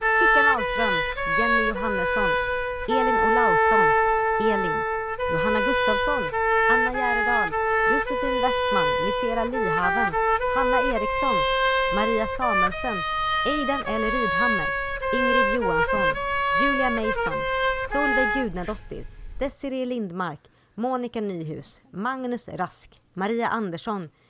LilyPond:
\new Staff \with { instrumentName = "oboe" } { \time 4/4 \tempo 4 = 104 a'4 b'4 cis''4 b'4~ | b'4 a'2.~ | a'4 b'2 a'4 | gis'4 a'4 b'2~ |
b'8 a'8 g'8 a'8 b'4 c''4~ | c''4. d''8 dis''2 | cis''2 c''4 ais'8 c''8 | cis''4. c''16 ais'16 c''4 gis'4 | }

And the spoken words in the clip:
Kickan Ahlström, Jenny Johannesson, Elin Olausson, Elin, Johanna Gustafsson, Anna Järedal, Josefin Westman, Lisera Lihaven, Hanna Eriksson, Maria Samuelsen, Eidan L. Rydhammer, Ingrid Johansson, Julia Mason, Solveig Gudnadottir, Desiree Lindmark, Monica Nyhus, Magnus Rask, Maria Andersson,